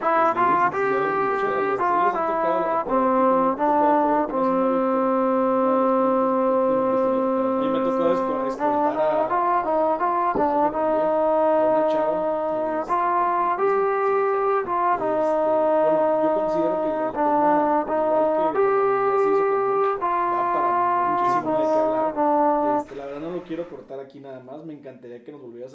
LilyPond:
\new Staff \with { instrumentName = "trombone" } { \time 4/4 \tempo 4 = 84 e'8 f'8 g'4. f'8 e'4 | c'4 d'4 c'2~ | c'1 | d'8 dis'8 f'8 dis'8 f'8 d'8 dis'4~ |
dis'2 f'4 g'4~ | g'8 f'8 dis'2. | d'4 dis'4 g'2 | f'2 dis'4 d'4 | }